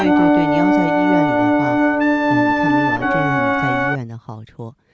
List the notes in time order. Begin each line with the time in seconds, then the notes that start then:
0.00 D4 A4 F#5
2.00 A5
2.97 C#4 F#5